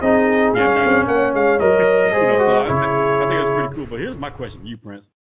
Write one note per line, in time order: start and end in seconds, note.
0.00 0.54 C4
0.00 0.56 D#4
0.00 1.06 G#4
0.00 0.53 D#5
0.53 0.83 C#4
0.53 1.60 C#4
0.53 1.06 F5
0.85 1.07 C4
1.07 1.33 A#3
1.07 2.12 C#5
1.07 1.34 F#5
1.33 1.60 G#3
1.33 1.59 F5
1.59 2.13 F#3
1.59 2.12 A#4
1.59 2.65 D#5
2.12 2.66 G#3
2.12 2.38 G#4
2.12 2.65 C5
2.38 2.65 F#4
2.66 3.75 C#3
2.66 3.73 E4
2.66 3.73 G#4
2.66 3.72 C#5